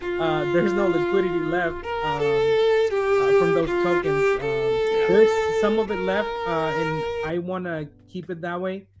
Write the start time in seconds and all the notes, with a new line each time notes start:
0.01 F4
1.83 A#4
2.19 A4
2.90 G4
3.67 F4
4.03 G4
4.41 A4
5.88 A#4